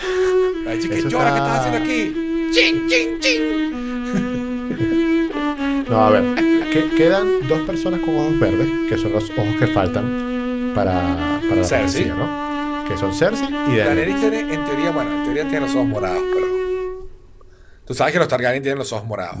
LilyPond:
\new Staff \with { instrumentName = "viola" } { \time 4/4 \tempo 4 = 113 fis'4 e'2 dis'4 | e'2 dis'4 b4~ | b4 e'4 d'8 cis'8 b4 | e'8 dis'8 e'8 fis'8 dis'8 e'4.~ |
e'4. dis'4 b4.~ | b8 cis'8 d'8 e'8 cis'8 d'4.~ | d'4 cis'8 d'8 e'8 cis'8 d'4~ | d'4 cis'4 fis'2 | }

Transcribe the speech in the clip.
Va a decir que llora, ¿qué está- estás haciendo aquí? ¡Chin, chin, chin! No, a ver. que- quedan dos personas con ojos verdes, que son los ojos que faltan para, para la Cersei. profecía, ¿no? Que son Cersei y Daenerys Daenerys. tiene, en teoría, bueno, en teoría tiene los ojos morados, pero... Tú sabes que los Targaryen tienen los ojos morados.